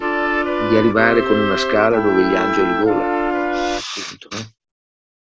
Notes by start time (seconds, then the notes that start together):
0.00 D4 F4 A4 D5
0.45 B4
0.94 C4 G4 C5 E5
1.89 A3 E4 E5 G5
2.84 D4 F4 A4 F5
3.33 B4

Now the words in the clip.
di arrivare con una scala dove gli angeli volano. Appunto, no?